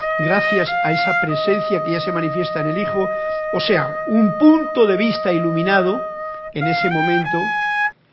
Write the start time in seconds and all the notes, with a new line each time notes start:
0.00 D#5
0.66 F5
1.28 D#5
6.60 F5
6.90 G5
7.24 G#5